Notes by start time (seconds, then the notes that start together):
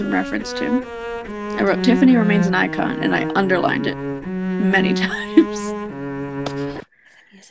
0.00 C#4
0.41 B3
0.83 A#3
1.27 G#3
1.66 F#3
2.10 F3
2.54 D#3
3.37 C#3
4.24 F#3
5.08 G#3
5.90 C#3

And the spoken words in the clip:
in reference to. I wrote Tiffany remains an icon and I underlined it many times. As